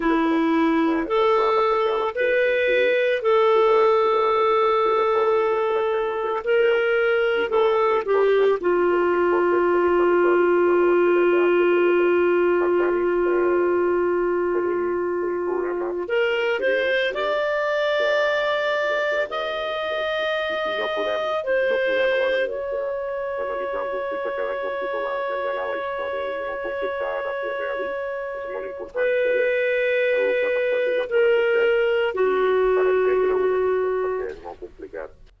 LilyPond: \new Staff \with { instrumentName = "clarinet" } { \time 4/4 \tempo 4 = 56 e'4 a'4 b'4 a'4~ | a'2 ais'4 a'8 g'8 | f'1~ | f'2. ais'8 c''8 |
d''2 dis''2 | c''4 cis''2.~ | cis''2. b'4~ | b'4 ais'4 fis'2 | }